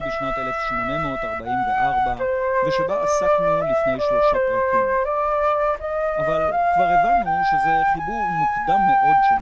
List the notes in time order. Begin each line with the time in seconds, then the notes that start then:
0.00 E5
1.43 F#5
2.19 C5
2.88 D5
3.60 E5
3.98 D5
4.33 C5
5.04 D5
5.79 D#5
6.51 F5
7.24 G5
7.97 G#5
8.67 G5